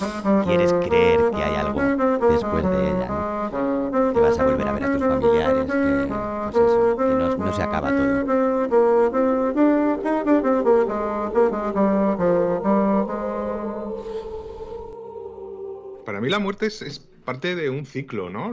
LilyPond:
\new Staff \with { instrumentName = "bassoon" } { \time 4/4 \tempo 4 = 138 gis8 g8 f4 ais4 gis4 | cis'8 c'8 ais8 gis8 fis4 gis4 | cis4 c'8 ais8 c'8 gis8 cis'8 c'8 | ais8 c'8 cis'4 gis4 ais4 |
c'4 gis4 cis'4 c'4 | ais4 c'4 d'4 dis'8 d'8 | c'8 ais8 gis4 ais8 gis8 g4 | f4 g4 gis2 | }